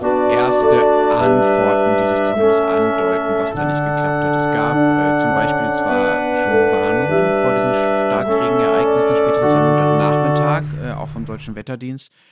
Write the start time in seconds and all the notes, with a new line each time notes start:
0.00 B3 D4 F#4 D5
0.60 A3
1.17 G3 B4 E5
2.35 A3 C#4 A4
3.53 D3 D4 F#5
4.71 D4
5.31 C#4
5.87 B3 B4
6.49 A3
7.09 G3 E5
8.25 A3 C#4 A4
8.84 D5
9.41 D3 F#4